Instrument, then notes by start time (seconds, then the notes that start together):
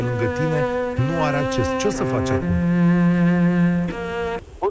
cello
0.00 B3
0.97 C4
1.95 C3
2.40 F3
3.91 A#3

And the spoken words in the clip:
lângă tine nu are acces. Ce o să faci acum? O